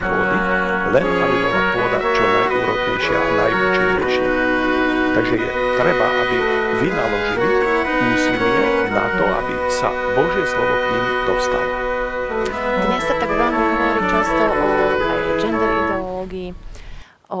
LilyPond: <<
  \new Staff \with { instrumentName = "oboe" } { \time 4/4 \tempo 4 = 120 fis'2 cis''2 | e''4 dis''4 cis''2 | b'2~ b'8. dis''4~ dis''16~ | dis''4.~ dis''16 f''4 fis''4~ fis''16~ |
fis''2~ fis''8. dis''4~ dis''16~ | dis''1~ | dis''4 e''4. d''8 cis''4 | d''8 cis''8 b'2 cis''4 | }
  \new Staff \with { instrumentName = "trumpet" } { \time 4/4 cis'2 gis'4 ais'8 b'8 | cis''4 b'2 ais'4 | fis'2~ fis'8. b'4~ b'16~ | b'2~ b'8. cis''4 b'16~ |
b'8. cis''8 b'8 ais'4 b'4~ b'16~ | b'1~ | b'2 a'8 gis'8 a'4~ | a'2 gis'4 a'4 | }
  \new Staff \with { instrumentName = "cello" } { \time 4/4 ais2 cis'4 fis'4~ | fis'2 gis'4 fis'4 | dis'2~ dis'8. fis'4~ fis'16~ | fis'4.~ fis'16 gis'4 fis'8 e'8 dis'16~ |
dis'8. cis'4 fis'2~ fis'16~ | fis'1~ | fis'4 b4 e'2 | d'8 e'8 fis'4 e'2 | }
  \new Staff \with { instrumentName = "bassoon" } { \time 4/4 fis2 f4 fis8 gis8 | ais4 b4 e4 fis4 | b,2. b4~ | b8. a4 gis4 ais4 b16~ |
b8. ais4 gis8 fis8 b4~ b16~ | b1~ | b8 a8 gis8 fis8 e4 a8 gis8 | fis8 e8 d4 e4 a,4 | }
>>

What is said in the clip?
pôdy, len aby bola pôda čo najúrodnejšia a najúčinnejšia. Takže je treba, aby vynaložili úsilie na to, aby sa Božie slovo k ním dostalo. Dnes sa tak veľmi hovorí často o gender ideológii, o